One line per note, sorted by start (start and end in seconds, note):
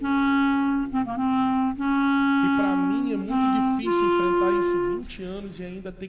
0.00 0.89 C#4
0.89 1.04 C4
1.05 1.16 A#3
1.16 1.75 C4
1.76 3.24 C#4
3.25 3.82 C4
3.82 5.01 F4